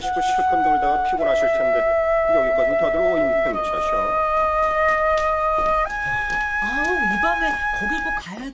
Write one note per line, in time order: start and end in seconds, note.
0.00 1.18 F#5
1.18 3.53 E5
3.53 5.84 D#5
5.84 8.20 G#5